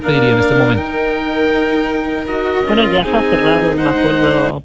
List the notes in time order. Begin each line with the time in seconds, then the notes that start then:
0.00 A#3 D4 A#4 F5
0.76 D#3 D#4 G5
2.26 D#4 F#4 D#5
2.61 C#4 F4
3.01 C4 D#4 G#4 G#5
3.76 G#3 C5 F#5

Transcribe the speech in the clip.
pediría en este momento? Bueno, ya se ha cerrado un acuerdo